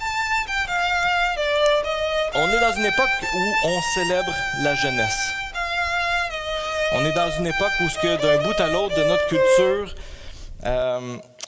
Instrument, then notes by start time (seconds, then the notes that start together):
violin
0.00 A5
0.47 G5
0.67 F5
1.36 D5
1.84 D#5
2.32 F5
2.75 G5
3.21 A5
3.67 A#5
4.14 G5
5.54 F5
6.29 D#5
7.48 G5
7.95 D#5
8.19 D5
8.39 D#5
8.89 D5
9.32 C5